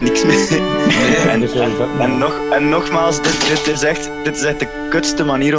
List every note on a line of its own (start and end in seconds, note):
0.00 0.22 A3
0.00 0.48 C#4
0.00 0.47 E4
0.00 0.47 A4
0.22 0.45 G3
0.47 0.71 F#3
0.47 1.16 D4
0.47 0.94 F#4
0.47 0.92 D5
0.71 0.93 D3
0.92 1.39 A3
0.92 5.49 A4
0.92 1.39 E5
1.16 1.39 C#4
1.41 4.57 D3
1.41 5.49 D4
1.41 5.49 F#5
4.57 5.49 D4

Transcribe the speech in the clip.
niks mee. en, vet, En, nog, en nogmaals, dit, dit, is echt, dit is echt de kutste manier